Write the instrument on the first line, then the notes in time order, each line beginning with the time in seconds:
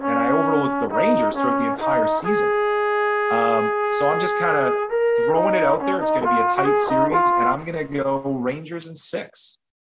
trombone
0.00 C#4
0.89 D#4
1.34 C#4
1.79 D#4
2.24 G#4
4.89 A#4
5.34 D#4
5.79 C#4
5.99 D#4
6.24 F4
6.56 F#4
6.64 G#4
6.88 D#4
7.13 F4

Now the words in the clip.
And I overlook the Rangers throughout the entire season. Um, so I'm just kind of throwing it out there. It's going to be a tight series, and I'm going to go Rangers in six.